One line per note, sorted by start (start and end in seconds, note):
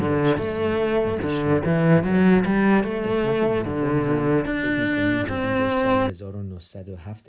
0.00 0.37 D3
0.37 1.18 A3
1.22 1.62 D3
1.64 2.03 E3
2.03 2.44 F#3
2.45 2.83 G3
2.83 3.64 A3
3.64 4.45 D3
4.45 5.26 D4
5.29 6.10 C4